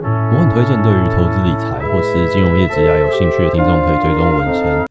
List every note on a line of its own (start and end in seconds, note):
0.00 1.80 A2
0.00 1.76 C#4
0.00 1.79 E4
0.00 1.79 A4
1.79 2.68 G#3
1.79 2.68 E4
1.79 2.68 B4
1.79 3.56 E5
2.68 3.55 A3
2.68 3.11 A4
2.68 4.01 C5
3.11 3.55 G4
3.55 4.43 D4
3.55 4.44 F4
3.55 4.87 F5
4.01 4.43 A#4
4.43 4.87 C4
4.43 4.87 D#4
4.43 4.87 A4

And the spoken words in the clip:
我很推荐对于投资理财或是金融业职涯有兴趣的听众可以追踪文谦。